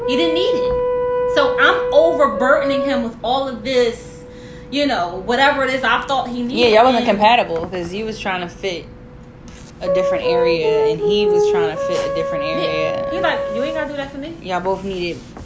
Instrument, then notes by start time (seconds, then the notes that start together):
horn
0.00 B4
2.32 C#5
3.05 B4
9.83 C#5
10.22 B4
10.62 A4
10.98 G#4
11.72 C#5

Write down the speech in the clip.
He didn't need it. So I'm overburdening him with all of this. You know, whatever it is I thought he needed. Yeah, y'all wasn't compatible because you was trying to fit a different area, and he was trying to fit a different Yeah. area. He like, you ain't gotta do that for me. Y'all both needed